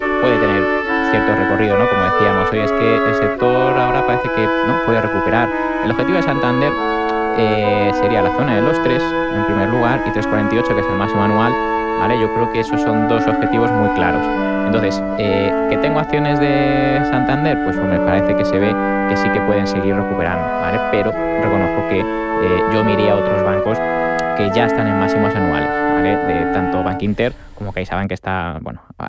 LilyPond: <<
  \new Staff \with { instrumentName = "flute" } { \time 4/4 \tempo 4 = 71 d''4 fis''2 e''4 | fis''4 gis''2. | fis''2 gis''2~ | gis''4 a''2 fis''4~ |
fis''4 e''2 fis''4~ | fis''4 d''4 b'2 | e''2 cis''4 d''4 | e''2 fis''2 | }
  \new Staff \with { instrumentName = "oboe" } { \time 4/4 a'2 d''4 cis''4 | b'2. cis''4~ | cis''4 b'2. | cis''2. a'4 |
b'2 a'2~ | a'2 g'4. fis'8 | b'4 gis'4 a'2 | gis'4 a'2. | }
  \new Staff \with { instrumentName = "clarinet" } { \time 4/4 fis'4 e'4 b'8 a'8 gis'4 | fis'4 e'2.~ | e'4 dis'4 e'2~ | e'2. d'4~ |
d'2 cis'4 d'4~ | d'1 | b4 e'2 fis'4 | b4 cis'4 d'4 cis'4 | }
  \new Staff \with { instrumentName = "bassoon" } { \time 4/4 d'4 cis'4 b4 cis'4 | dis'4 e'4. dis'8 cis'8 b8 | a4 b4 e4 e'8 dis'8 | cis'8 b8 a2 d'8 cis'8 |
b8 a8 g4 a4 d4~ | d4 fis4 g2 | gis4 e4 a4 fis4 | e4 a4 d2 | }
>>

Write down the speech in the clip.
puede tener cierto recorrido, ¿no? Como decíamos hoy, es que el sector ahora parece que no puede recuperar. El objetivo de Santander eh, sería la zona de los 3 en primer lugar y 3,48 que es el máximo anual ¿vale? Yo creo que esos son dos objetivos muy claros. Entonces, eh, ¿que tengo acciones de Santander? Pues hombre, parece que se ve que sí que pueden seguir recuperando, ¿vale? Pero reconozco que eh, yo miré a otros bancos que ya están en máximos anuales, ¿vale? Tanto Bank Inter como CaixaBank que está, bueno,